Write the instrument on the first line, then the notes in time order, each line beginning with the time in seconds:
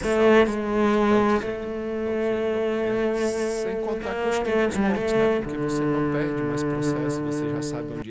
cello
0.03 A3
0.46 G#3
1.41 A3
4.02 A#3
4.45 A3
4.75 G3
4.95 A3
5.44 D3